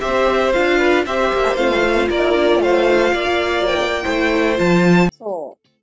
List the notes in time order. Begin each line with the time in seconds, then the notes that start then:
0.00 C4 G4 C5 E5
0.52 D4 F4 F5
0.78 B4
1.05 C4 G4 C5 E5
1.32 A#3
1.56 A3 F4 F5
2.08 A#3 A#4 D5
2.59 A3 C5 F5
3.13 A#3 D5
3.66 G5
4.03 A3 E4 C5
4.56 F3 F4 A5